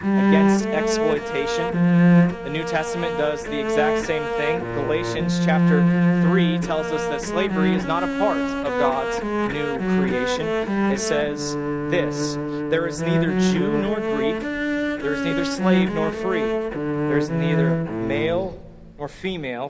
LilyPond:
\new Staff \with { instrumentName = "cello" } { \time 4/4 \tempo 4 = 104 g4 a4 ais4 f4 | ais2 a4 ais4 | ais,4 f2~ f8 ais8~ | ais8 gis8 fis8 cis'4. b8 ais8 |
gis8 ais8 fis8 b8 a8 g8 a8 d8~ | d2~ d8 e8 fis8 d8 | a4 d'4 cis'4 fis8 gis8 | a4 d4 e4 a,4 | }